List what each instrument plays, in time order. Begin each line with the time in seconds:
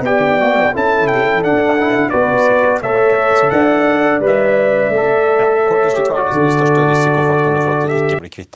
0.00 tuba B3, trombone G4, horn D5, trumpet G5
0.40 trombone F#4
0.72 tuba C#4, trombone E4, horn A4, trumpet A5
1.07 trumpet G5
1.42 tuba D4, trombone D4, trumpet F#5
1.79 trombone E4
2.09 tuba B3, trombone F#4, horn B4, trumpet D5
2.81 tuba A3, trombone A4, horn C#5, trumpet E5
3.49 tuba D4, horn D5, trumpet F#5
4.19 tuba G3, trombone B4
4.26 trumpet E5
4.89 tuba A3
4.96 trombone A4
5.63 horn C#5
5.94 trombone G4
6.14 trombone F#4, trumpet D5
6.31 tuba D3, horn A4
7.88 trombone G4, trumpet E5